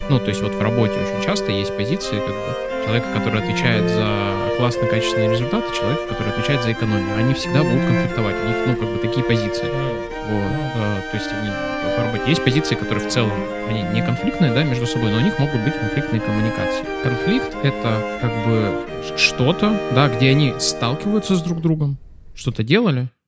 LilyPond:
<<
  \new Staff \with { instrumentName = "violin" } { \time 4/4 \tempo 4 = 89 d''2. dis''4 | f''4. dis''8 d''4 c''4 | d''4 g''2 a''8 g''8 | f''4 d''2 g''4~ |
g''1 | f''2 g''2 | gis''4 g''4 f''2 | dis''1 | }
  \new Staff \with { instrumentName = "violin" } { \time 4/4 b'2. c''4~ | c''4 ais'8 a'8 ais'4 c''4 | ais'4 d''4 c''2~ | c''4 ais'2.~ |
ais'4 d''4 g'4 c''4~ | c''4 ais'2. | c''4 g'4 c''4 ais'8 f'8 | g'1 | }
  \new Staff \with { instrumentName = "viola" } { \time 4/4 g'1 | c'4 f'2.~ | f'2 e'4 f'8 e'8 | f'2. dis'4~ |
dis'4 d'4 dis'2~ | dis'4 d'4 dis'2~ | dis'2. d'4 | ais1 | }
  \new Staff \with { instrumentName = "cello" } { \time 4/4 g2. c'8 ais8 | a8 g8 f4 ais4 a4 | ais4 b4 c'4 f4 | a4 ais2 dis'4~ |
dis'8 d'8 c'8 b8 c'8 ais8 gis8 g8 | gis8 f8 ais4 dis'4 d'4 | c'4 ais4 gis4 ais4 | dis1 | }
>>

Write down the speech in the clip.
Ну, то есть вот в работе очень часто есть позиции как бы человека, который отвечает за классный качественный результат, и человека, который отвечает за экономию. Они всегда будут конфликтовать. У них, ну, как бы такие позиции. Mm. Вот. Mm. Э, то есть они по работе. Есть позиции, которые в целом, они не конфликтные, да, между собой, но у них могут быть конфликтные коммуникации. Конфликт— это как бы что-то, да, где они сталкиваются с друг другом, что-то делали,